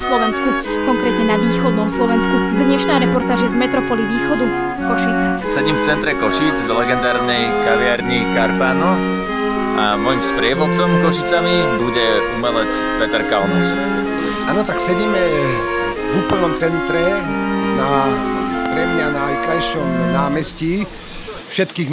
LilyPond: <<
  \new Staff \with { instrumentName = "oboe" } { \time 4/4 \tempo 4 = 94 dis''8 cis''8 b'2 ais'4 | b'4 ais'8 gis'2 fis'8~ | fis'8 b'4 cis''4 dis''4 f''8~ | f''8 fis''4 dis''2 cis''8~ |
cis''8 c''4 f''4 cis''4 dis''8~ | dis''8 f''4. dis''4 f''4 | cis''4 dis''4 f''4 dis''4~ | dis''4 f''4 cis''4 c''4 | }
  \new Staff \with { instrumentName = "violin" } { \time 4/4 fis'4 gis'2 fis'4 | gis'4 fis'4. f'4 cis'8~ | cis'8 gis'4 fis'2 gis'8~ | gis'8 ais'2 gis'8 fis'8 f'8 |
g'8 a'4 c''4 ais'4 gis'8~ | gis'2. c''4~ | c''8 ais'8 gis'8 fis'8 f'4 ais'4 | gis'8 fis'8 f'2. | }
  \new Staff \with { instrumentName = "clarinet" } { \time 4/4 b8 cis'8 dis'4 cis'2~ | cis'2. b8 ais8~ | ais8 dis'4 cis'4 b4.~ | b8 cis'2 c'4 cis'8~ |
cis'8 f'2. dis'8~ | dis'4 cis'4. c'8 f'4~ | f'4 dis'4 cis'2 | c'2 ais4 a4 | }
  \new Staff \with { instrumentName = "cello" } { \time 4/4 b8 ais8 gis8 fis8 f4 fis4~ | fis8 f8 fis8 cis2 fis8~ | fis8 gis4 ais4 b4 gis8~ | gis8 fis2 gis4 ais8~ |
ais8 f4 a4 ais4 c'8~ | c'8 cis'8 f8 g8 gis4 a4 | ais4 c'4 cis'4 g4 | gis4 a4 ais4 f4 | }
>>